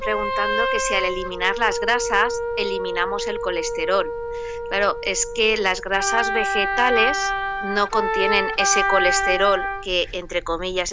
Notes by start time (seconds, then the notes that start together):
0.00 C5
1.31 A#4
5.92 G4
7.91 A4
8.57 G4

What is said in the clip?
preguntando que si al eliminar las grasas eliminamos el colesterol. Claro, es que las grasas vegetales no contienen ese colesterol que entre comillas